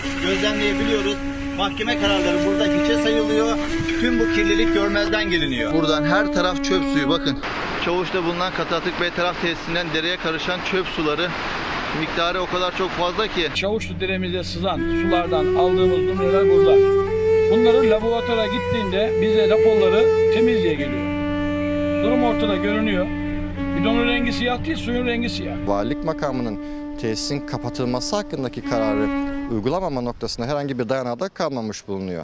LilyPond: \new Staff \with { instrumentName = "viola" } { \time 4/4 \tempo 4 = 65 cis'2 d'2 | e'2 d'4 cis'4 | d'1~ | d'1 |
e'8 fis'4 g'4 a'4 b'8~ | b'8 a'2 d'4.~ | d'4. cis'4 d'4.~ | d'2. cis'4 | }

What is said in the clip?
gözlemleyebiliyoruz. Mahkeme kararları burada hiçe sayılıyor. Tüm bu kirlilik görmezden geliniyor. Buradan her taraf çöp suyu bakın. Çavuşta bulunan katı atık bertaraf tesisinden dereye karışan çöp suları miktarı o kadar çok fazla ki. Çavuşlu deremize sızan sulardan aldığımız numuneler burada. Bunları laboratuvara gittiğinde bize raporları temiz diye geliyor. Durum ortada görünüyor. Bidonun rengi siyah değil, suyun rengi siyah. Valilik makamının tesisin kapatılması hakkındaki kararı uygulamama noktasında herhangi bir dayanağı da kalmamış bulunuyor.